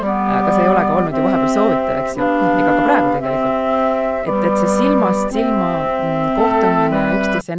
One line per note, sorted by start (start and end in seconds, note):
0.00 1.05 G3
0.00 1.09 B3
0.00 6.34 G4
0.00 1.09 D5
1.09 2.14 C4
1.09 2.15 C4
1.09 2.15 E5
2.15 3.20 B3
2.15 3.18 D4
2.15 3.20 F5
3.18 4.23 C4
3.18 4.25 C4
3.18 4.25 E5
4.25 5.30 G3
4.25 5.30 B3
4.25 5.31 D5
5.30 7.41 C4
5.30 6.37 C4
5.30 7.41 E5
6.36 6.89 A3
6.36 6.89 A4
6.89 7.41 G3
6.89 7.41 B4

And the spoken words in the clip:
aga see ei ole ka olnud ju vahepeal soovitav, eks ju mm, -hmm. ega ka praegu tegelikult et, et see silmast silma mm, kohtumine, üksteise